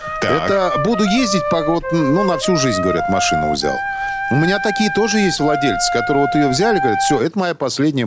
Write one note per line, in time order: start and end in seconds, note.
0.00 0.58 D#5
0.58 0.88 D5
0.91 1.05 D#5
1.05 1.17 F5
1.17 1.77 D5
1.82 2.41 C5
2.41 2.96 D#5
2.96 3.56 F5
3.61 5.38 G5
5.38 6.58 F5
6.58 7.18 G5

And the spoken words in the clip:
Так. Это буду ездить по, вот, ну, на всю жизнь, говорят, машину взял. У меня такие тоже есть владельцы, которые вот ее взяли, говорят, все, это моя последняя